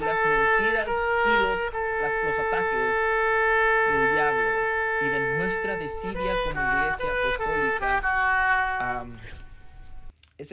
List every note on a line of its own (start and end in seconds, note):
0.00 0.85 A4
0.86 1.71 A#4
1.73 6.14 A4
6.14 6.54 B4
6.54 6.97 F#4
6.99 7.38 B4
7.38 7.80 A4
7.80 8.01 G4
8.02 9.07 F#4